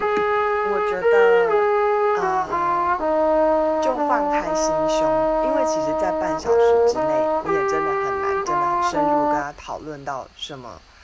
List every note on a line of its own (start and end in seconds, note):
0.00 0.98 G#4
1.01 1.49 A#4
1.49 2.21 G#4
2.21 2.45 F#4
2.51 2.99 F4
2.99 3.95 D#4
3.95 4.44 D4
4.44 6.42 D#4
6.44 6.94 A#3
6.94 7.44 D#4
7.46 8.45 G4
8.45 8.93 F4
8.93 9.42 D4